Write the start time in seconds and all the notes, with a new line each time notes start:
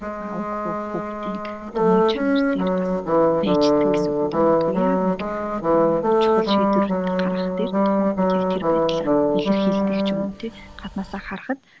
0.00 G#3
1.73 A3
2.14 C#4
2.58 F#3
3.05 E3
3.44 D3
4.31 E3
4.73 F#3
5.18 G#3
5.61 E3
6.01 A3
6.45 G3
6.88 F#3
7.71 G3
8.15 F#3
8.60 E3
9.03 D3
9.44 G3